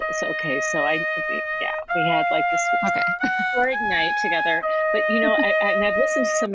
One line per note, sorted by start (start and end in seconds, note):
0.00 1.85 D#5
1.88 3.19 F5
3.19 3.65 F#5
3.70 4.62 G#5
4.62 6.46 D#5